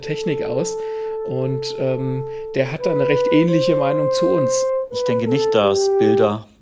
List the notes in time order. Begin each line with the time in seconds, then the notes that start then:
0.00 A4
2.79 B4
3.47 C5
4.90 B4
5.25 A4
5.59 G4